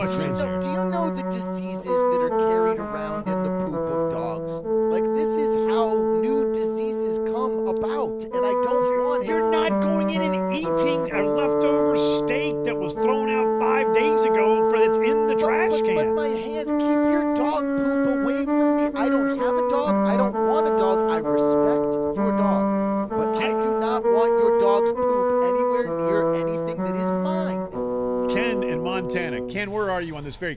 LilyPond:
\new Staff \with { instrumentName = "bassoon" } { \time 4/4 \tempo 4 = 65 fis2 b8 a8 gis8 fis8 | e4 a2.~ | a4 b4 a8 g8 fis8 e8 | d2 a2~ |
a2 d'4 cis'4 | d'8 cis'8 b8 g8 a4 d4 | g4 a4 ais4 b4 | e4 fis4 b,2 | }